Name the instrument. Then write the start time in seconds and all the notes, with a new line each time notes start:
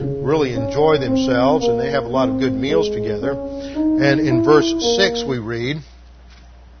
tuba
0.00 C#3
0.54 C#4
1.06 C4
1.60 A#3
2.13 C4
2.68 G#3
3.21 C#4
3.75 D#4
4.29 E4
4.81 A#3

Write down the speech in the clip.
really enjoy themselves and they have a lot of good meals together. And in verse 6 we read,